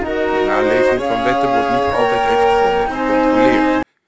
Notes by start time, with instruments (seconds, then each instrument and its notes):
0.00 bassoon D#4, cello F#4, violin A#4, flute D#5
0.53 violin C5
0.97 bassoon C#4, cello G#4, violin C#5, flute F5
1.92 bassoon A#3, cello A#4, flute G5
2.86 bassoon C4, cello D#4, violin C5, flute G#5